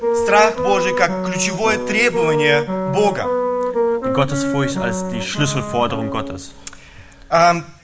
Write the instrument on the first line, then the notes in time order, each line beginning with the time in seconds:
bassoon
0.00 A#3
0.54 B3
1.06 F#3
1.60 B2
2.12 A#3
2.66 F#3
3.20 B3
3.73 A#3
4.00 C4
4.27 C#4
4.74 F#3
5.33 G#3
5.85 C#3